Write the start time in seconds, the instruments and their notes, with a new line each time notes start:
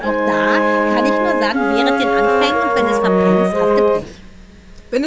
0.00 cello G#3, horn D#4, saxophone C5, clarinet G#5
1.50 cello C#4, horn C#4, saxophone G#4, clarinet F5
2.00 horn G#4, saxophone C#5
2.24 cello C4
2.51 cello A#3, horn A#4
2.78 cello G#3
3.01 cello F#3, clarinet D#5
3.51 cello G#3, horn G#4, saxophone C5